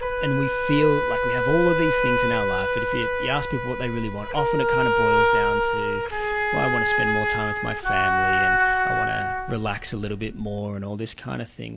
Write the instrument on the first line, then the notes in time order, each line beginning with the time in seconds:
oboe
0.00 B4
4.35 A#4
6.10 G#4
7.82 F#4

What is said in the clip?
and we feel like we have all of these things in our life, but if you, you ask people what they really want, often it kind of boils down to, well, I want to spend more time with my family and I want to relax a little bit more and all this kind of thing.